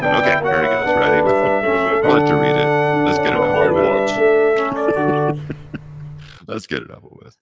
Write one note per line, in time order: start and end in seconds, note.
0.00 0.39 B3
0.00 0.22 D4
0.00 0.42 D5
0.00 0.42 G5
0.22 0.42 E4
0.39 0.79 A#3
0.39 0.61 F#4
0.39 0.84 C#5
0.39 1.24 F#5
0.61 0.81 E4
0.84 1.04 B3
0.84 1.63 D4
0.84 1.64 B4
1.04 1.23 A3
1.23 1.61 G3
1.23 2.02 E5
1.61 2.02 A3
1.61 2.03 C#4
1.61 3.35 A4
2.02 2.92 D3
2.02 4.55 D4
2.02 3.73 F#5
2.92 3.12 D4
3.13 3.32 C#4
3.32 3.52 B3
3.32 4.15 B4
3.53 3.73 A3
3.73 4.13 G3
3.73 4.75 E5
4.16 4.95 A3
4.16 5.38 A4
4.55 4.95 C#4
4.75 5.36 D5
4.95 5.35 D3
4.95 5.35 F#4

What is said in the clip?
But okay, here he goes. Ready? I'm not gonna let I'll let you read it. Let's get it on my watch. Let's get it over with.